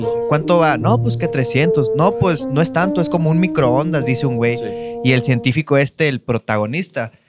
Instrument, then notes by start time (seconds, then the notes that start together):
tuba
0.01 A#3
0.41 D#3
0.80 A#2
1.20 A#3
1.61 A3
2.00 A#3
2.39 C4
2.81 D4
3.19 D#4
3.60 D#3
3.98 A#3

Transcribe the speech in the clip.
llevamos? ¿Cuánto va? No, pues que 300. No, pues no es tanto, es como un microondas, dice un güey. Sí. Y el científico este, el protagonista,